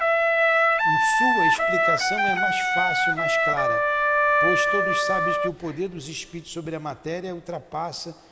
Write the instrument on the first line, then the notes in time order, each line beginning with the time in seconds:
trumpet
0.00 E5
0.78 A5
1.58 E5
2.00 F#5
2.17 G5
2.36 F#5
3.16 E5
3.56 D5